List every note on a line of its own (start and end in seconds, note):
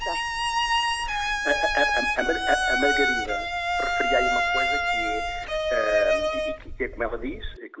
0.00 1.08 A#5
1.08 2.17 G#5
2.18 3.27 F#5
3.27 5.45 F5
5.47 6.57 D#5